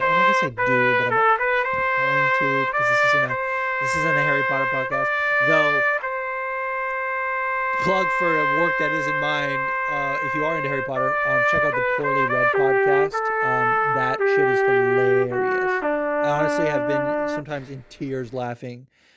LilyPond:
\new Staff \with { instrumentName = "trumpet" } { \time 4/4 \tempo 4 = 110 c''4 b'4 a'8 b'8 c''4~ | c''4 d''4 c''2~ | c''4 d''2 c''4~ | c''1~ |
c''1 | d''4. b'8 c''8 d''8 g'4 | a'2 g'2 | fis'4 d'2. | }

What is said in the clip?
I mean, I guess I do, but I'm not. I'm not going to because this isn't a this isn't a Harry Potter podcast. Though, plug for a work that isn't mine. Uh, if you are into Harry Potter, um, check out the Poorly Read podcast. Um, that shit is hilarious. I honestly have been sometimes in tears laughing